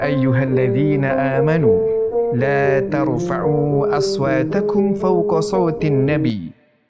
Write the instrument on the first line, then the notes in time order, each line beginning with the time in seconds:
tuba
0.00 C4
0.50 G3
1.08 C4
1.34 A#3
1.61 A3
2.11 A#3
2.39 G#3
2.62 G3
2.88 D#3
3.16 F3
3.41 A#3
3.70 G#3
3.95 G3
4.21 D#3
4.49 G#3
4.73 G3
4.98 G#3
5.52 A#3
5.79 G#3
6.06 D#3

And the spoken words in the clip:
ayyuhalladzina amanu, la tarfa'u aswatakum fawqa sawtin nabi